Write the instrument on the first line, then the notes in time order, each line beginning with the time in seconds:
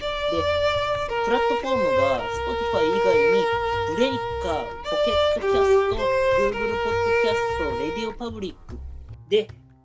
violin
0.00 D5
1.08 A#4
1.64 C5
2.17 A#4
4.84 D5
5.41 G4
5.98 C5
6.52 A#4